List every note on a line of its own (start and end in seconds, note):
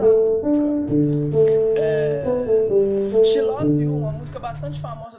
0.00 0.42 A3
0.42 0.87 D4
0.88 1.31 D3
1.31 2.21 A3
2.24 2.46 B3
2.46 2.68 A3
2.69 3.12 G3
3.12 3.56 A3
3.60 4.04 D3